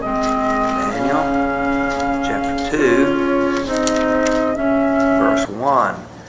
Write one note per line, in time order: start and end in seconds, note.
0.00 0.93 G#3
0.00 0.93 C4
0.00 5.45 G#4
0.00 0.90 D#5
0.90 2.74 C#3
0.90 2.73 C#4
0.90 2.72 F5
2.73 3.65 C#4
2.73 3.64 F4
2.73 3.67 C#5
3.65 4.56 C4
3.65 4.54 D#4
3.65 4.55 D#5
4.54 5.45 C#4
4.54 5.45 E5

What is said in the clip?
Daniel, chapter 2, verse 1.